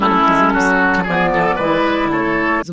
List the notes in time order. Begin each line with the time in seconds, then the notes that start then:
0.00 A3 C#4 E4 A4
0.25 G#3
0.53 F#3 F#4
1.03 F3 G#4 D5
1.09 B3
1.32 A4
1.55 G#3 E4 B4
2.10 A3 A4 C#5